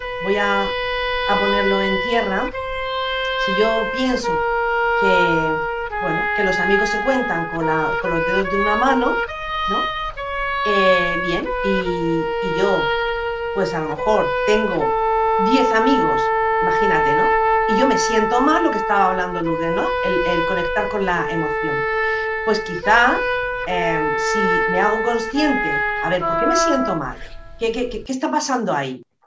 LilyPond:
\new Staff \with { instrumentName = "oboe" } { \time 4/4 \tempo 4 = 71 b'2. c''4~ | c''4 ais'2 gis'4~ | gis'4 ais'8 b'8 cis''8 ais'8 dis''4 | cis''4. b'8 ais'2~ |
ais'8 b'4 a'2~ a'8~ | a'2. b'4~ | b'4 a'2 b'4 | a'2 gis'4 e'4 | }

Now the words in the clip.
voy a, a ponerlo en tierra si yo pienso que, bueno, que los amigos se cuentan con, los dedos de una mano, ¿no? Eh, bien, y, yo, pues a lo mejor tengo 10 amigos, imagínate, ¿no? Y yo me siento mal, lo que estaba hablando Lourdes, ¿no? El, conectar con la emoción. Pues quizás, eh, si me hago consciente, a ver, ¿por qué me siento mal? ¿Qué, qué, qué está pasando ahí?